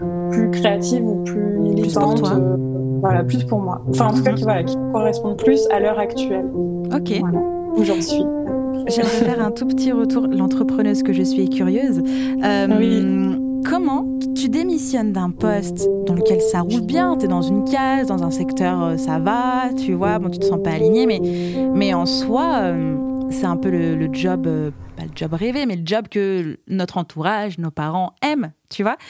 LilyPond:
\new Staff \with { instrumentName = "tuba" } { \time 4/4 \tempo 4 = 78 f2 e8 d8 c4 | b,4 c4 c'8 ais8 a8 ais8 | c'8 f4 f'8 e'8 d'8 c'8 ais8~ | ais8 c'2.~ c'8~ |
c'1 | f8 g8 a8 f8 c'2~ | c'2 f8 g8 a8 f8 | c'1 | }